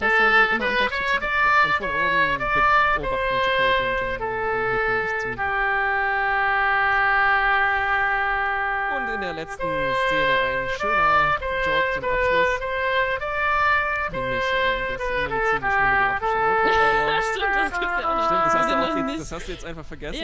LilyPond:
\new Staff \with { instrumentName = "oboe" } { \time 4/4 \tempo 4 = 100 a'4 b'8 cis''8 d''4 cis''4 | d''4 c''2 a'4~ | a'4 g'2.~ | g'1 |
c''2 d''4 c''4 | b'4 c''4 d''4. c''8~ | c''4 b'8 a'8 g'4 a'4~ | a'4 g'8 f'8 e'2 | }